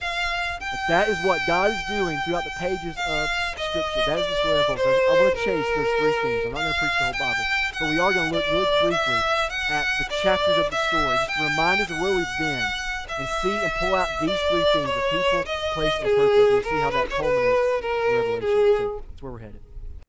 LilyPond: \new Staff \with { instrumentName = "violin" } { \time 4/4 \tempo 4 = 101 f''4 g''2.~ | g''4 f''4 dis''4 d''4 | c''4 ais'2 f''4 | g''4 fis''4 d''4 e''4 |
fis''4 d''4 e''4 g''4 | fis''2 e''2 | d''4 cis''4 dis''4 gis'4 | ais'8 b'16 cis''16 b'4 ais'4 gis'4 | }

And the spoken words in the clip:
Like that is what God is doing throughout the pages of Scripture. That is the story unfolds. I, I want to chase those three themes. I'm not going to preach the whole Bible, but we are going to look really briefly at the chapters of the story just to remind us of where we've been and see and pull out these three themes of people, place, and purpose. And we'll see how that culminates in Revelation. So that's where we're headed.